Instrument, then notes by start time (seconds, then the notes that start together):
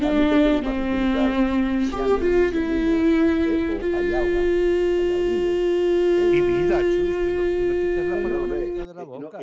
viola
0.00 D4
0.62 C4
1.91 G4
2.20 F4
2.52 E4
3.81 F4